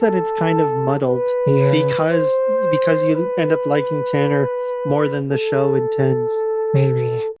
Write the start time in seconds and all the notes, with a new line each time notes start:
0.00 A4
1.05 B4
2.10 C5
3.13 B4
5.29 A4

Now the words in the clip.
that it's kind of muddled Yeah. because because you end up liking Tanner more than the show intends. Maybe.